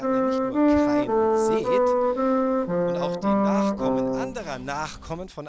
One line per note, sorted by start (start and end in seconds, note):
0.00 0.52 C4
0.52 1.06 D4
1.06 1.60 A3
1.62 2.14 B3
2.14 2.66 C4
2.66 3.20 F3
3.21 3.75 G3
3.76 4.30 C3